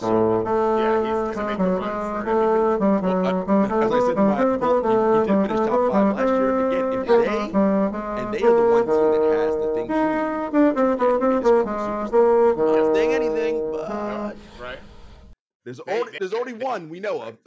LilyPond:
\new Staff \with { instrumentName = "bassoon" } { \time 4/4 \tempo 4 = 134 a,4 a2 gis8 fis8 | gis4 a4~ a16 g8 fis4 g16~ | g16 a8 b8 g8 c'8 b8 a4 g16~ | g16 a8 b8 g8 c'2 ais16~ |
ais16 gis8 g4 gis4 ais4 dis16~ | dis2 dis'4. d'8 | c'8 b8 c'8 ais8 gis4 ais4 | dis2. gis4 | }